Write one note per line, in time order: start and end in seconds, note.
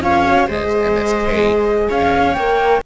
0.00 0.47 C#4
0.00 0.24 F4
0.00 0.47 C#5
0.00 0.49 F5
0.24 0.47 F#4
0.47 1.88 G#3
0.47 2.35 G#4
0.47 1.88 C5
0.47 1.90 D#5
1.89 2.36 C#4
1.89 2.81 C#5
1.89 2.33 F5
2.33 2.81 A#3
2.33 2.81 A#4
2.33 2.80 G5